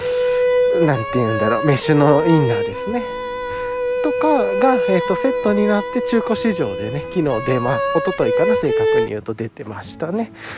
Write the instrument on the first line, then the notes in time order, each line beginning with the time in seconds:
violin
0.00 B4
0.93 C#5
1.81 A#4
2.72 B4
7.29 C#5
8.19 B4
8.67 A4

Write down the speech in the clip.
なんて言うんだろう、メッシュのインナーですね。とかが、えーと、セットになって中古市場でね、昨日出ま、一昨日かな、正確に言うと出てましたね。